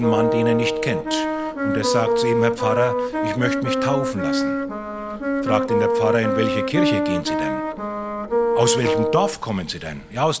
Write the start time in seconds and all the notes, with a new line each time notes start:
0.00 D#3
1.04 D#4
1.55 C#4
1.80 B3
2.03 A#3
2.57 B3
3.12 D#4
3.38 C#4
3.63 C4
4.15 C#4
4.68 G#3
5.19 C#4
5.44 C4
5.67 A#3
6.22 C4
6.72 D4
7.24 D#4
7.77 G#3
8.29 A#3
8.82 D#3